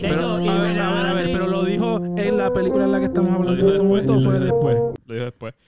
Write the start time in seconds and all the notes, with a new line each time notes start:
0.02 F3
2.24 B3
2.69 C4
3.12 F3
3.59 G3
4.02 C3
4.48 A#3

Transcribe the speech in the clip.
Pero, a dijo. ver, a ver, a ver, pero lo dijo en la película en la que estamos hablando dijo en este momento o él fue dijo después. Lo dijo después.